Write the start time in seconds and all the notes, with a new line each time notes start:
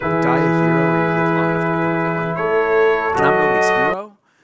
0.00 E3 E4 G#4 B4
2.35 A3 A4 C#5
3.13 F#3 F#4 D#5